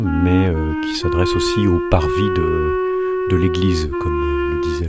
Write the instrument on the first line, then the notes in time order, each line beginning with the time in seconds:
clarinet
0.00 C#4
0.50 D#4
0.99 F4
1.96 F#4
3.88 F4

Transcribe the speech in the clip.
mais qui s'adresse aussi au parvis de de l'Église, comme le disait